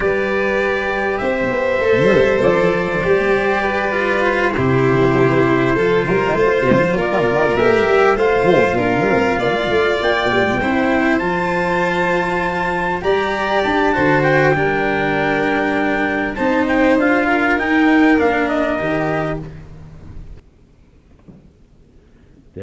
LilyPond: <<
  \new Staff \with { instrumentName = "trumpet" } { \time 4/4 \tempo 4 = 99 d''2 e''2 | d''2. c''4~ | c''2.~ c''8 d''8~ | d''8 e''4 f''2~ f''8~ |
f''8 g''2 a''4.~ | a''4. ais''4 a''4 g''8~ | g''2. a''8 g''8 | f''4 g''4 f''8 dis''4. | }
  \new Staff \with { instrumentName = "violin" } { \time 4/4 b'2 c''2~ | c''2 b'4. g'8~ | g'4. a'8 ais'8 c''4 ais'8~ | ais'4. c''4 ais'4 d''8~ |
d''4. c''2~ c''8~ | c''4. d''4. c''4 | ais'2. c''4~ | c''8 ais'2.~ ais'8 | }
  \new Staff \with { instrumentName = "cello" } { \time 4/4 g'2. a'4~ | a'4 g'4. f'4 e'8~ | e'4. f'2~ f'8~ | f'8 g'4 f'2~ f'8~ |
f'4. e'4 f'4.~ | f'4. g'4. fis'4 | d'2. dis'4 | f'4 dis'4 d'4 g'4 | }
  \new Staff \with { instrumentName = "tuba" } { \time 4/4 g2 c'8 b8 a8 g8 | f4 g2~ g8 c8~ | c4. f8 g8 a8 f8 ais8~ | ais8 a8 g8 a4 d'8 c'8 ais8 |
a8 ais8 g8 c'4 f4.~ | f4. g4 d'8 d4 | g2. c'4 | d'4 dis'4 ais4 dis4 | }
>>